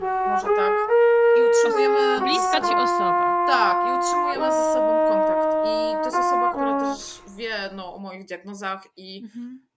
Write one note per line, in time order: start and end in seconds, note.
0.00 0.43 F#4
0.45 0.89 G#4
0.89 1.74 A#4
1.74 2.17 G#4
2.19 2.62 F#4
2.62 4.36 F4
4.38 6.12 D#4
6.12 6.54 F4
6.54 6.98 C#4